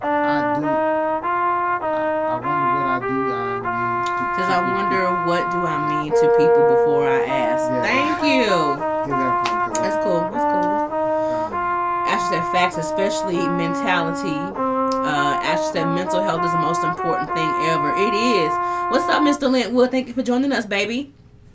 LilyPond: \new Staff \with { instrumentName = "trombone" } { \time 4/4 \tempo 4 = 99 d'4 dis'4 f'4 dis'4 | f'4 g'4 f'2~ | f'2 ais2 | dis'4 f'8 dis'8 f'8 dis'8 f'4 |
dis'4 d'4 dis'4 f'4~ | f'4 dis'4 cis'2 | c'4 f'8 dis'8 cis'8 dis'8 f'4 | fis'8 f'2.~ f'8 | }